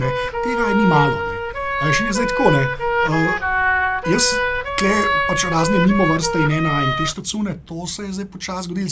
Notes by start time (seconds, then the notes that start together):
0.00 B4
0.32 A#4
1.54 C#5
2.14 B4
2.79 A#4
3.10 G#4
3.40 F#4
4.02 B4
4.64 C#5
5.57 B4
5.88 C#5
6.21 A#4
6.49 D#5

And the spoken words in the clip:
Ne. Tega je ni malo. Ne. In je zdaj tako. Ne. Uh, jaz Kle, pač razne mimo vrste in ena in te štacune, to se je zdaj počasi zgodilo,